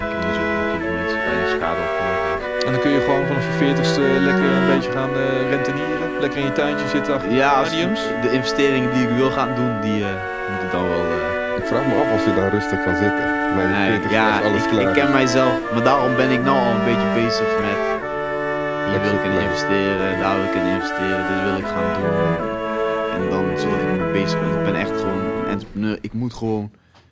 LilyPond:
<<
  \new Staff \with { instrumentName = "clarinet" } { \time 4/4 \tempo 4 = 75 e''4 cis''4 e''4 d''4 | cis''2 b'2 | e''1~ | e''8 fis''4 d''4 e''4 fis''8~ |
fis''4 g''8 a''4 f''8 e''8 d''8~ | d''8 e''2 d''4.~ | d''4 e''4 fis''4 e''8 d''8 | cis''4 b'2 a'4 | }
  \new Staff \with { instrumentName = "trumpet" } { \time 4/4 b'4 a'4 cis''4 b'4~ | b'4 ais'4 fis'2 | b'4 a'2.~ | a'8 cis''4 b'4 a'4.~ |
a'2.~ a'8 d''8~ | d''4. cis''4 a'4.~ | a'2. b'8 gis'8 | e'4 fis'4 e'2 | }
  \new Staff \with { instrumentName = "cello" } { \time 4/4 e'4. fis'8 g'4 fis'4 | g'4 fis'8 e'8 d'2~ | d'4 cis'2.~ | cis'8 fis'2 e'4 d'8~ |
d'4. e'4 d'8 e'8 f'8~ | f'8 ais'4 a'8 g'8 fis'4.~ | fis'4 e'4 d'8 cis'8 b4 | a4. gis16 fis16 gis4 cis'4 | }
  \new Staff \with { instrumentName = "cello" } { \time 4/4 gis4 a4 ais4 b4 | e4 fis4 b2 | gis4 a2.~ | a8 ais4 b4 cis'4 d'8~ |
d'4. cis'4 d'8 c'8 ais8 | a8 g4 a4 d4.~ | d4 cis'4 d'4 gis8 e8 | a4 d4 e4 a,4 | }
>>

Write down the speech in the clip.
Ik heb niet zoveel kilometers, weinig schade opgelopen. Dus. En dan kun je gewoon vanaf je veertigste lekker een beetje gaan eh, rentenieren. Lekker in je tuintje zitten achter Ja, de de investeringen die ik wil gaan doen, die eh, moeten dan wel... eh, Ik vraag me af of je daar rustig kan zitten. Na je nee, 40 ja, als alles ik, klaar ik ken is. mijzelf. Maar daarom ben ik nou al een beetje bezig met... Hier wil ik in plan. investeren, Ja. daar wil ik in investeren, dit wil ik gaan doen. En dan zodat ik me bezig... Want ik ben echt gewoon een entrepreneur. Ik moet gewoon